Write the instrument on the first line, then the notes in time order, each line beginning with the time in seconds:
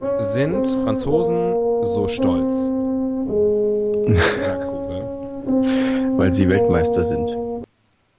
tuba
0.00 C#4
0.52 C4
1.10 A#3
2.17 C4
3.28 G#3
4.36 C#4
5.46 C4
6.52 A#3